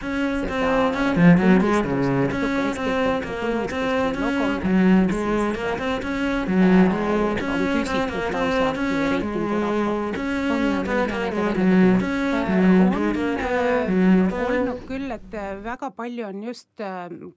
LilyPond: \new Staff \with { instrumentName = "cello" } { \time 4/4 \tempo 4 = 130 cis'4 c'4 cis'8 f8 fis8 gis8 | cis4 cis'4 c'4 ais4 | c'4 cis'4 fis4 gis4 | ais8 c'8 cis'4 fis4 gis4 |
cis'4 c'8 ais8 c'4 cis'4 | gis2 cis'4. b8 | ais8 gis8 fis4 cis'4 fis4 | gis8 ais8 b4 fis4 b4 | }